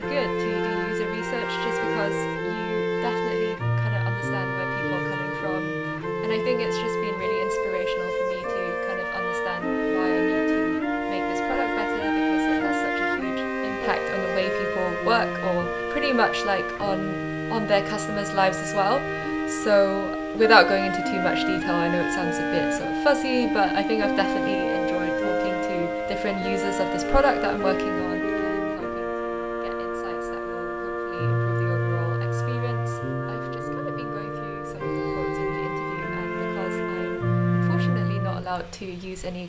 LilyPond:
<<
  \new Staff \with { instrumentName = "trumpet" } { \time 4/4 \tempo 4 = 50 c''2. d''4~ | d''4 c''2 d''4 | dis''4 f''4 g''8 f''8 dis''4~ | dis''4 d''4 dis''2~ |
dis''4 f''4 gis''4 g''4~ | g''4 f''2 dis''4 | d''1~ | d''4 c''2 d''4 | }
  \new Staff \with { instrumentName = "violin" } { \time 4/4 a'4 ais'4 a'4 ais'4~ | ais'4 a'4 c''4. ais'8 | a'4 ais'2 c''4~ | c''4 ais'2.~ |
ais'1 | c''2 ais'8 gis'4 g'8 | f'1~ | f'4 g'4 f'2 | }
  \new Staff \with { instrumentName = "cello" } { \time 4/4 f'4 g'4 f'2~ | f'1 | dis'4 f'4 dis'8 f'8 g'4 | f'2 g'2~ |
g'4 f'8 dis'8 f'8 d'8 dis'4~ | dis'2 d'4 dis'4 | ais1~ | ais2 a4 f4 | }
  \new Staff \with { instrumentName = "tuba" } { \time 4/4 f4. e8 f4 ais,8 c8 | d8 dis8 f4 a4 ais4 | c'4 d'4 dis'8 d'8 c'8 ais8 | gis8 f8 ais4 dis2 |
dis'4 d'8 c'8 d'8 ais8 dis'8 d'8 | c'8 ais8 gis4 ais4 c'8 gis8 | ais2 ais,4. c8 | d4 dis4 f4 ais,4 | }
>>